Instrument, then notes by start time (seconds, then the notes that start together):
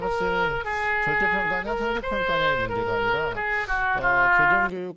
oboe
0.00 A#4
0.64 G#4
1.65 A#4
2.02 C5
2.69 A#4
3.35 G#4
3.67 F#4
4.01 F4